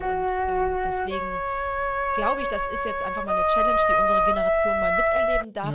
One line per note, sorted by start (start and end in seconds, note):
0.00 1.09 F#4
1.09 3.26 C#5
3.26 4.33 D#5
4.33 5.42 E5